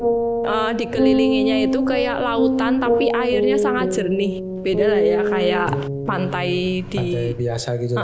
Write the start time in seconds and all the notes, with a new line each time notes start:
0.00 A#3
0.96 C4
1.89 C#4
2.36 C4
2.86 A#3
3.31 G#3
3.77 F#3
4.73 G#3
5.67 C#3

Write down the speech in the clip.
eh, dikelilinginya itu kayak lautan tapi airnya sangat jernih. Beda lah ya kayak pantai di Pantai biasa gitu lah.